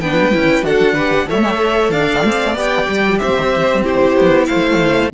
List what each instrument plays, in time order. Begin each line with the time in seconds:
0.00 cello B3, viola D4, violin B4 G5
0.32 cello C#4, viola E4
0.61 cello D4, viola F#4, violin A4 F#5
0.93 viola G4, violin B4
1.26 cello A3, viola A4, violin C#5 E5
1.91 cello D4, violin D5 F5
2.25 cello C4
2.54 cello B3, viola G4, violin G5
2.88 cello G3
3.18 cello C4, violin C5 E5
3.82 viola E4, violin G4 C5
4.16 cello B3
4.46 cello A3, violin C5 F5